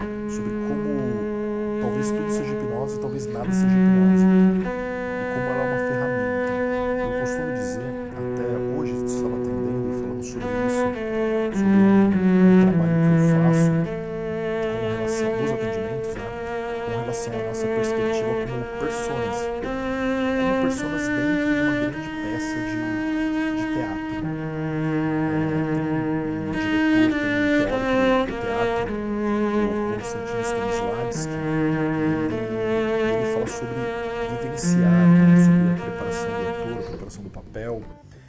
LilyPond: \new Staff \with { instrumentName = "cello" } { \time 4/4 \tempo 4 = 52 gis2. fis4 | b2. b,4~ | b,4 b8 a8 g8 fis8 e4 | a2 ais4 a4 |
ais4 c'4 d'4 dis'4~ | dis'4 dis2 dis'8 d'8 | c'8 ais8 gis4 ais4 dis4 | a4 ais4 f4 ais4 | }